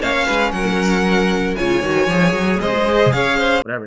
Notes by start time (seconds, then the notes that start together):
0.00 A#3 C#4 C#5 F5
0.26 G#3 B4
0.51 F#3 A#4 F#5
1.55 C#3 F4 C#5 G#5
1.82 D#3 F#4
2.07 F3 G#4
2.32 F#3
2.60 G#3 C5 D#5
3.12 C#4 C#5 F5
3.37 C5